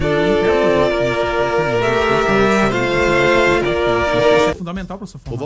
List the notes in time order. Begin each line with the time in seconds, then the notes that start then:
0.00 D4 F4 A4 D5
0.47 C4
0.90 A#3 A#4
1.79 A3 G4 E5
2.27 G3
2.69 A3 F4 C5 F5
3.61 A#3 A#4 D5
4.07 D#4